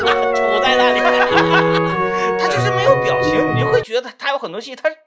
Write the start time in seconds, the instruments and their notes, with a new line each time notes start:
0.00 tuba A#3, trombone F#4, horn C#5, trumpet F#5
0.33 trumpet E5
0.65 tuba B3, horn B4, trumpet D#5
1.28 tuba E3, trombone G#4, trumpet C#5
1.91 tuba F#3, trombone F#4, horn A#4
2.55 tuba B2, horn B4, trumpet D#5
2.87 tuba C#3
3.22 tuba D#3
3.52 tuba B2, horn A4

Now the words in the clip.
杵在那里，他就是没有表情，你就会觉得他有很多戏，他